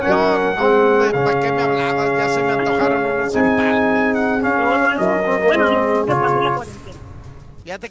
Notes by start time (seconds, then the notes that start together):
0.00 C#4 A#4 F#5
0.07 F#3
0.58 G#3 C4 G#4
1.12 C#3 C#4 F5
2.78 C#4
3.32 C4 D#4 G#5
4.14 F#5
4.40 C#4 F5
4.97 F#3 A#4 D#5
5.26 C4
5.40 A#3
5.52 G#3 C4 G#4
6.07 C#3 F4 C#5